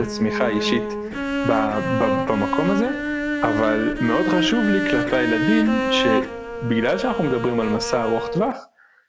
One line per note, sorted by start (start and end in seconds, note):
0.00 1.11 G#3
1.14 1.70 C#4
1.71 2.28 C4
2.28 2.84 C#4
2.84 3.96 D4
3.96 4.51 D#4
4.51 5.08 D4
5.10 5.66 D#4
5.66 6.23 C4
6.24 8.51 A#3